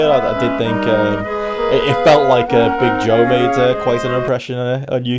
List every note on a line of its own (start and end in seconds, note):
0.00 0.64 G#3
0.00 0.32 B3
0.00 0.62 B4
0.00 0.61 E5
0.32 0.62 C#4
0.62 1.24 G3
0.62 1.23 D#4
0.62 1.23 A#4
0.62 1.84 D#5
1.23 1.55 G#3
1.23 2.46 G#4
1.23 2.46 B4
1.55 1.86 A#3
1.86 2.47 B3
1.86 2.45 F5
2.45 2.76 A#3
2.45 2.77 C#4
2.45 3.07 A#4
2.45 3.06 F#5
2.76 3.07 C4
2.76 3.09 D#4
3.07 3.70 C#4
3.07 3.24 F4
3.07 3.38 G#4
3.07 3.68 F5
3.24 3.35 F#4
3.35 3.96 G#4
3.35 3.68 C#5
3.68 4.28 G#3
3.68 4.28 C5
3.68 4.28 D#5
4.02 4.28 F#4